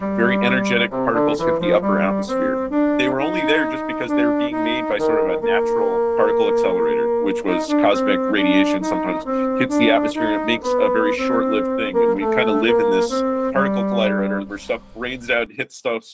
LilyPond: \new Staff \with { instrumentName = "bassoon" } { \time 4/4 \tempo 4 = 133 g2 c8 d8 e8 f8 | g4 c'4 d'4 dis'4~ | dis'4 d'4 dis'4 dis4 | ais1~ |
ais8 dis'8 d'8 c'4 d'4 dis'8~ | dis'8 c'4 d'4 dis'4 b8~ | b8. c'4.~ c'16 ais8 a4 | ais4 c'4 g2 | }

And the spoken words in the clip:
very energetic particles hit the upper atmosphere. They were only there just because they were being made by sort of a natural particle accelerator, which was cosmic radiation sometimes hits the atmosphere and it makes a very short lived thing. And we kind of live in this particle collider where stuff rains down, hits stuff,